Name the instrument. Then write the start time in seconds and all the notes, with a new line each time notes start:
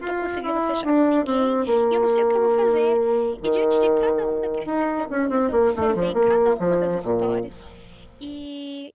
bassoon
0.00 F4
0.43 E4
0.84 D4
1.26 C4
1.66 A#3
3.41 D#3
4.65 D#4
5.10 C#4
5.29 C4
5.51 A#3
5.75 A3
5.95 F3
6.13 A#3
6.59 F3
7.03 A#2